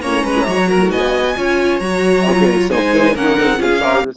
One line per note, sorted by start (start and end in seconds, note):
0.00 0.22 A#3
0.00 0.46 C#4
0.00 0.24 C#5
0.00 0.90 A#5
0.23 0.46 G#3
0.23 0.46 B4
0.46 0.90 F#3
0.46 1.35 F#4
0.46 0.69 C#5
0.69 0.91 A#4
0.90 1.35 B3
0.90 1.36 D#5
0.90 1.79 G#5
1.36 1.80 C#4
1.36 1.81 F4
1.36 2.71 C#5
1.79 2.69 F#3
1.79 2.25 F#4
1.79 2.69 A#5
2.26 2.70 F4
2.70 3.15 G#3
2.70 3.15 D#4
2.70 3.14 C5
2.70 3.15 G#5
3.14 3.37 A#3
3.14 3.37 C#4
3.14 3.58 A#4
3.14 3.62 F#5
3.37 3.59 C4
3.37 3.57 D#4
3.57 4.04 C#4
3.57 3.79 F4
3.57 3.81 G#4
3.57 4.04 F5
3.81 4.04 G4
3.81 4.04 A#4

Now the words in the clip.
hear y'all hear y'all's. Okay, so Philip Rivers and the Chargers